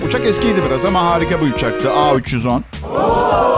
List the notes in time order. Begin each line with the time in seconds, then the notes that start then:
0.00 C#4 F4 G#4 C#5
0.36 C4
0.72 A#3 A#4
1.46 D#4 F#4 D#5
1.84 C5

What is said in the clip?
Uçak eskiydi biraz ama harika bir uçaktı. A310.